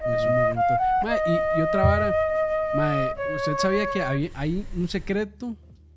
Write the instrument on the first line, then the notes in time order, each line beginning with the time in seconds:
flute
0.00 D#5
0.55 F5
0.78 F#5
1.07 D#5
3.16 C#5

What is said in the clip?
Es un muy buen motor. Ma, y, y otra vara, ma, ¿usted sabía que hay un secreto